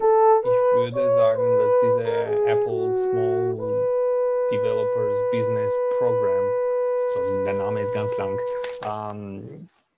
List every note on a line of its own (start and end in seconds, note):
0.00 0.43 A4
0.43 0.87 B4
0.92 1.35 C#5
1.35 2.02 B4
2.04 2.26 A#4
2.26 2.68 G#4
2.68 3.57 F#4
3.58 8.94 B4